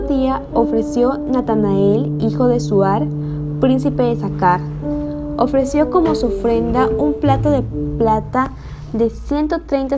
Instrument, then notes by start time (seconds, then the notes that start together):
tuba
0.00 C#4
0.51 D4
1.44 D3
4.82 D4
5.56 C#4
5.79 B3
6.02 A3
6.26 G3
6.51 E3
6.74 A3
7.24 A2
7.71 D3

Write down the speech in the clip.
día ofreció Natanael, hijo de Suar, príncipe de Sacar. Ofreció como su ofrenda un plato de plata de 130